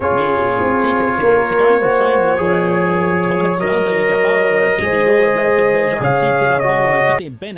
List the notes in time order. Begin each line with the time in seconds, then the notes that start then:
0.00 C#4 F4 G#4 C#5
0.59 C4
1.20 A#3 A#4
1.79 F#4 C5
2.37 F3 G#4 C#5
3.58 F#3 A#4 D#5
4.79 G#3 G#4 C5
6.00 C#3 C#5 F5
6.59 F#4 D#5